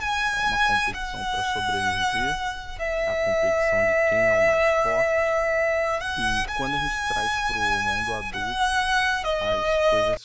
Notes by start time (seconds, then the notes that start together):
0.00 G#5
0.94 F#5
2.78 E5
6.00 F#5
6.47 G#5
8.32 F#5
9.23 D#5